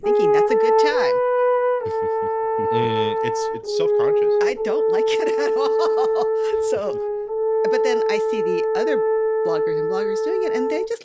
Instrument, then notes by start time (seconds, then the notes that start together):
horn
0.03 G#4
0.48 A4
0.91 B4
1.81 A4
3.63 G#4
4.56 A4
6.82 G#4
7.27 A4